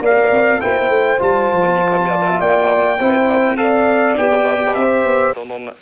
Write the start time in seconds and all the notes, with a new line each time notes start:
0.00 A#3 A#4 D5 F5
0.31 C4
0.60 A#3 E4 C5 G5
0.88 A3
1.18 G3 F4 A5
1.51 F3
2.09 D5
2.26 E5
2.40 A#3 D5 G5
2.99 C4 E4 C5
3.56 A4 D5 F5
4.17 B3 G4 G5
4.74 C4 C5 E5
5.04 B3